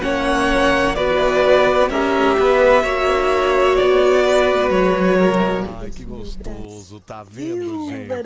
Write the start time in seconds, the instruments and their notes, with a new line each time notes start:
0.00 cello A#3, viola C#4, violin C#5 F#5
0.95 cello B3, viola F#4, violin B4 D5
1.89 cello C#4, viola G4, violin A#4 E5
2.38 cello B3, violin B4
2.83 cello A#3, viola F#4, violin C#5
3.76 cello B3, violin D5
4.24 violin B4
4.70 cello F#3, violin C#5
5.18 violin A#4